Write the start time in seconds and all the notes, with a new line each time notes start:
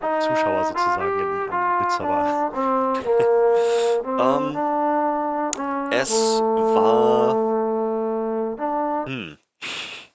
0.02 D#4
0.74 F4
0.99 G4
1.51 F4
2.01 D4
2.54 C4
3.03 A#3
4.03 C4
4.53 D4
5.56 C#4
6.07 A3
8.57 D4